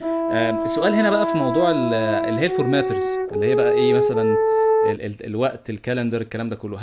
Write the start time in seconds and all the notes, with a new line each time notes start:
0.00 E4
2.45 F#4
3.31 G#4
4.12 A4